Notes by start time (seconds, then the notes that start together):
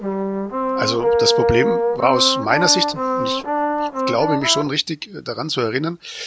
0.00 G3
0.49 C4
1.01 A#3
1.98 C4
2.47 D4
2.94 C4
3.44 D4
3.92 C4
4.19 D4
4.41 E4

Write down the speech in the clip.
Also das Problem war aus meiner Sicht, und ich glaube mich schon richtig äh, daran zu erinnern,